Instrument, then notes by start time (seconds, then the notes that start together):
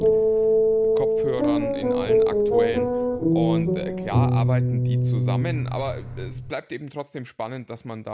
tuba
0.00 A3
1.38 D4
1.59 C#4
1.82 B3
2.07 A3
2.29 G#3
2.50 A#3
2.74 B3
3.21 E3
3.65 F#3
4.13 B2